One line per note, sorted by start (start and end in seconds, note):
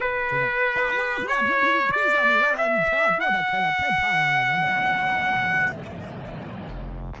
0.00 1.28 B4
1.28 1.91 C#5
1.91 2.55 D5
2.57 3.19 E5
3.19 5.72 F#5